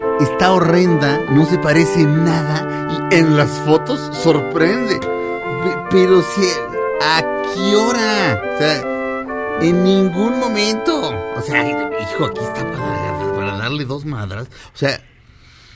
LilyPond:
<<
  \new Staff \with { instrumentName = "trumpet" } { \time 4/4 \tempo 4 = 141 a'2 d''4. c''8 | b'4 a'2.~ | a'4.~ a'16 f''4 e''4 f''16~ | f''4.~ f''16 d''2 c''16~ |
c''8. d''4 e''4 f''4 g''16~ | g''8. e''4 d''4 g''4~ g''16~ | g''2. f''4 | e''4 d''4 c''4 b'4 | }
  \new Staff \with { instrumentName = "horn" } { \time 4/4 e'2 a'4 g'8 fis'8 | g'4 fis'2.~ | fis'4.~ fis'16 g'2 f'16~ | f'8. a'4 ais'2 c''16~ |
c''8. g'2 c''4 d''16~ | d''8. c''4 a'4 d''4 c''16~ | c''8. a'2.~ a'16~ | a'2 g'8 fis'8 g'4 | }
  \new Staff \with { instrumentName = "trombone" } { \time 4/4 c'4. b8 a4 d'4~ | d'1~ | d'2~ d'8. c'4~ c'16~ | c'8. f'2.~ f'16~ |
f'16 dis'8 d'4 c'2 g'16~ | g'4.~ g'16 fis'4 g'4 e'16~ | e'2. d'4 | e'4 a4 d'2 | }
  \new Staff \with { instrumentName = "tuba" } { \time 4/4 a4. g8 fis8 e8 d4 | g4 d2.~ | d4.~ d16 b4 c'4 a16~ | a8. f4 ais2 a16~ |
a8. b4 c'4 a4 b16~ | b8. c'4. d'16 c'16 b4 c'16~ | c'8. cis'2~ cis'16 d'4 | a8 g8 fis8 e8 d4 g4 | }
>>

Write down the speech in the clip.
está horrenda, no se parece en nada y en las fotos sorprende. Pe- Pero si, ¿a qué hora? O sea, en ningún momento. O sea, hijo, aquí está para, para darle dos madras. O sea,